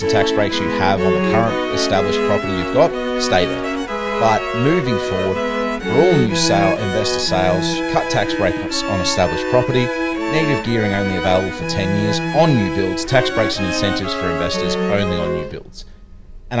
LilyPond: <<
  \new Staff \with { instrumentName = "violin" } { \time 4/4 \tempo 4 = 124 a'4 b'4 cis''4 dis''4 | e''2 dis''4. e''16 fis''16 | e''2 dis''4 e''4 | fis''4 gis''4 fis''8 gis''4.~ |
gis''2 a''2 | gis''4 a''4 fis''2 | gis''2. fis''4 | gis''8 fis''8 e''4 dis''2 | }
  \new Staff \with { instrumentName = "violin" } { \time 4/4 e'2 a'8 gis'8 fis'4 | gis'4 fis'2. | b'4 cis''4 b'2 | a'4 b'8 cis''8 dis''4 b'4~ |
b'2 cis''4 b'4~ | b'4 cis''4 b'2~ | b'2. c''8 cis''8 | dis''4 cis''2 c''4 | }
  \new Staff \with { instrumentName = "viola" } { \time 4/4 cis'4 b4 fis'8 e'8 dis'8 cis'8 | b4 cis'4 b4 cis'4 | gis'4 fis'2 b4 | cis'8 dis'8 e'4 fis'4 e'4~ |
e'2. fis'4 | e'2 dis'2 | e'2. fis'8 e'8 | dis'4 gis'4 a'4 gis'8 fis'8 | }
  \new Staff \with { instrumentName = "cello" } { \time 4/4 a4 gis4 fis4 b8 a8 | gis4 ais4 b4 ais4 | gis4 ais4 b8 a8 gis4 | fis4 e4 b4 e4 |
e'4 dis'4 cis'4 dis'4 | e'4 a4 b2 | e2 e'4 dis'8 cis'8 | c'4 cis'4 fis4 gis4 | }
>>